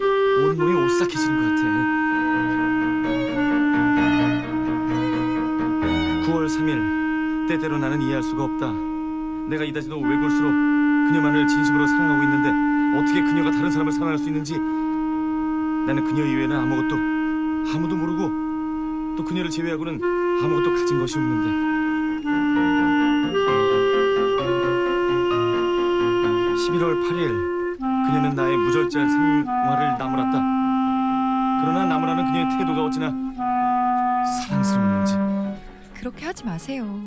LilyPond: \new Staff \with { instrumentName = "clarinet" } { \time 4/4 \tempo 4 = 54 g'8 f'8 dis'2 d'4 | dis'1~ | dis'4 d'2.~ | d'4 dis'2.~ |
dis'2 f'4 dis'4 | d'4 g'4 f'2~ | f'4 c'8 f'8 d'8 b8 c'4~ | c'2 b4 g4 | }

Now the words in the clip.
온몸이 오싹해지는 것 같아. 9월 3일 때때로 나는 이해할 수가 없다. 내가 이다지도 외골수로 그녀만을 진심으로 사랑하고 있는데 어떻게 그녀가 다른 사람을 사랑할 수 있는지 나는 그녀 이외에는 아무것도 아무도 모르고 또 그녀를 제외하고는 아무것도 가진 것이 없는데 11월 8일 그녀는 나의 무절제한 생활을 나무랐다. 그러나 나무라는 그녀의 태도가 어찌나 사랑스러웠는지 그렇게 하지 마세요.